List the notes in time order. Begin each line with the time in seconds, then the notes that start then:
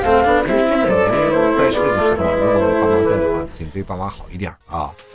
0.00 A3 C4 A4 F5
0.24 B3 D4
0.46 C4 E4 G4 E5
0.69 C5
0.87 F#3 A4 D5
1.09 G#3 E4 B4
1.30 A3 C5
1.53 C4 A4
1.72 B3 F4 G#4 D5
1.96 A3 A4
2.16 G#3 E4 B4 E5
2.39 D5
2.58 A3 C5
2.80 A4
3.02 E3 B4
3.21 G#4